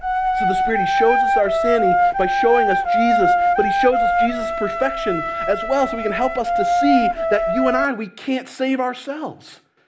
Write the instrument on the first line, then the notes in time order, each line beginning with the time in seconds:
flute
0.00 F#5
0.72 G5
1.45 E5
1.76 F5
2.13 G5
2.84 F5
3.54 G5
3.91 F5
4.27 E5
6.42 F5
7.15 E5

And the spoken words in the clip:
So the Spirit, He shows us our sin he, by showing us Jesus, but He shows us Jesus' perfection as well, so He can help us to see that you and I, we can't save ourselves.